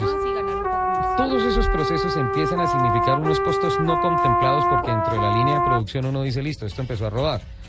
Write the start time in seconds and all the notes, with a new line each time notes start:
0.00 G4
0.64 F#4
1.29 G4
2.55 F4
3.24 G4
3.87 F4
4.85 E4
5.16 F4